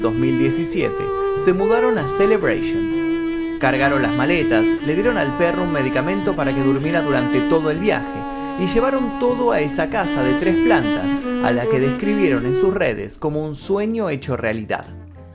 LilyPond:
\new Staff \with { instrumentName = "viola" } { \time 4/4 \tempo 4 = 150 e'2 g'2 | a'4 g'4 e'2~ | e'4 d'2 e'4 | d'1 |
cis'4 d'2 cis'4~ | cis'1~ | cis'4 d'4 e'4 d'8 cis'8 | b4 a8 b8 cis'4 fis'4 | }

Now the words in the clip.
2017 se mudaron a Celebration. Cargaron las maletas, le dieron al perro un medicamento para que durmiera durante todo el viaje y llevaron todo a esa casa de tres plantas a la que describieron en sus redes como un sueño hecho realidad.